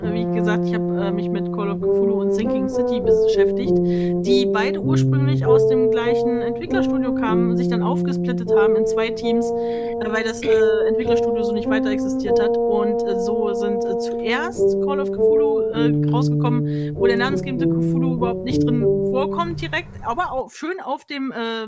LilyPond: \new Staff \with { instrumentName = "tuba" } { \time 4/4 \tempo 4 = 99 f2. g4 | c'8 b8 a8 g8 f4 g4 | c4 a4 ais4 c'4 | f2 a4~ a16 ais8.~ |
ais4~ ais16 a4 ais4 c'8.~ | c'16 ais2.~ ais8. | g4 a4 d2 | g8 fis8 e4 fis8 d8 g4 | }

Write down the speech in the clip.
Äh, Wie gesagt, ich habe äh, mich mit Call of Cthulhu und Sinking City beschäftigt, die beide ursprünglich aus dem gleichen Entwicklerstudio kamen, sich dann aufgesplittet haben in zwei Teams, äh, weil das äh, Entwicklerstudio so nicht weiter existiert hat. Und äh, so sind äh, zuerst Call of Cthulhu äh, rausgekommen, wo der namensgebende Cthulhu überhaupt nicht drin vorkommt direkt, aber auch schön auf dem äh,